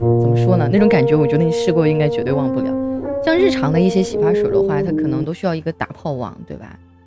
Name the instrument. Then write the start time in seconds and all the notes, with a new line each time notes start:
tuba
0.00 A#2
0.75 A#3
2.26 C4
3.03 C#4
3.38 C4
3.73 A#3
4.12 G#3
4.50 G3
4.87 D#3